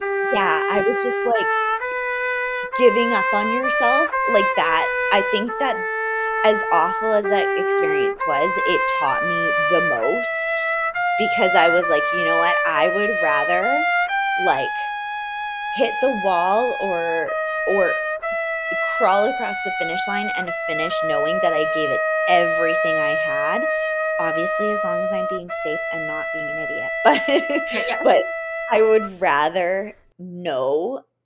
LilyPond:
\new Staff \with { instrumentName = "trumpet" } { \time 4/4 \tempo 4 = 66 g'4. a'8 b'4 c''4 | d''8 c''8 b'4 a'2 | g'4 c''4 d''4 e''4 | f''4 d''4 dis''4 f''8 g''8 |
gis''2. dis''4 | e''4 fis''4. e''8 dis''4~ | dis''1 | e''1 | }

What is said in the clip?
Yeah, I was just like giving up on yourself like that. I think that as awful as that experience was, it taught me the most because I was like, you know what? I would rather like hit the wall or or crawl across the finish line and finish knowing that I gave it everything I had. Obviously, as long as I'm being safe and not being an idiot. But yeah. but I would rather know